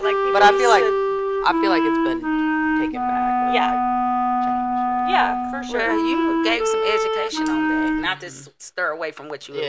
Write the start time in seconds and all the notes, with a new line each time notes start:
0.00 G4
1.48 E4
2.19 D#4
2.91 B3
5.85 E4
6.56 A4
7.32 D#4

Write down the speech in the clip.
Like people. but I used feel like I feel like it's been taken back or Yeah. like changed or yeah, whatever. for sure. Well, you gave some education on that, not to stir away from what you Yeah,